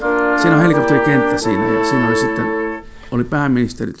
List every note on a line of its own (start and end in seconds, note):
0.00 0.36 A#3
0.00 0.69 D4
0.00 0.71 F4
0.00 1.41 D5
0.37 0.70 A3
0.69 1.39 A#3
0.69 1.04 E4
0.69 1.42 G4
1.06 1.40 D4
1.39 2.80 A3
1.39 2.82 E4
1.39 2.85 A4
1.39 2.84 C#5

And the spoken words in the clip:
siinä on helikopterikenttä siinä ja siinä oli sitten, oli pääministerit,